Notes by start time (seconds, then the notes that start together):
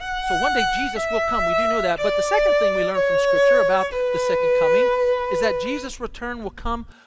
0.00 F#5
0.96 E5
1.97 D5
2.94 C#5
3.91 B4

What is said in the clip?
So one day Jesus will come. We do know that. But the second thing we learn from scripture about the second coming is that Jesus' return will come